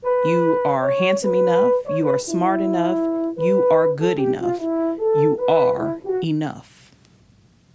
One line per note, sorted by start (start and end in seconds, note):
0.03 0.79 B4
0.79 1.20 C#5
1.22 1.83 B4
1.85 2.03 C#5
2.03 2.23 B4
2.27 3.37 E4
3.37 3.98 B4
3.99 4.17 A4
4.17 4.37 G4
4.40 4.58 F4
4.58 4.98 E4
4.98 5.38 A4
5.38 5.77 B4
5.77 5.98 E4
6.04 6.24 F#4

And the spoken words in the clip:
you are handsome enough, you are smart enough, you are good enough, you are enough.